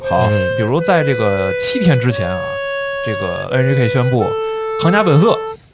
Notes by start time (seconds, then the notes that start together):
0.00 C5
0.76 B4
2.08 C#5
3.48 B4
4.18 A4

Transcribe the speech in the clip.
好，嗯。比如在这个七天之前啊，这个 NHK 宣布《行家本色》